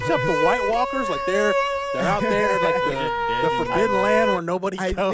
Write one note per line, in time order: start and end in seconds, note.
0.00 0.72 B4
0.73 2.19 C#5
2.19 2.92 B4
2.94 3.65 A#4
3.65 4.38 B4